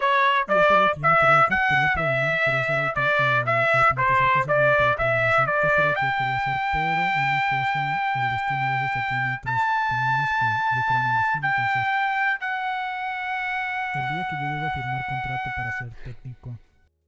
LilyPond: \new Staff \with { instrumentName = "trumpet" } { \time 4/4 \tempo 4 = 121 cis''4 d''4 e''4 fis''4 | e''2 d''4 e''4 | c''4 d''4 e''4 d''4 | g''1~ |
g''2. a''4~ | a''2. g''4~ | g''4 fis''2.~ | fis''1 | }